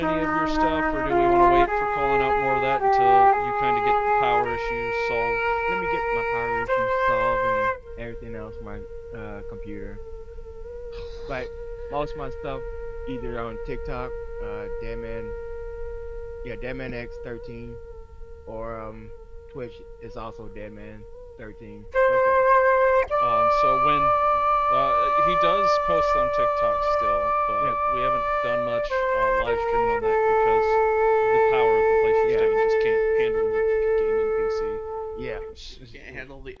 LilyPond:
\new Staff \with { instrumentName = "flute" } { \time 4/4 \tempo 4 = 54 dis'4 f'8 gis'4 g'8 gis'4 | ais'2 c''4 ais'4~ | ais'1~ | ais'1~ |
ais'2.~ ais'8. c''16~ | c''8. d''2.~ d''16~ | d''2 c''8 ais'8 a'4~ | a'1 | }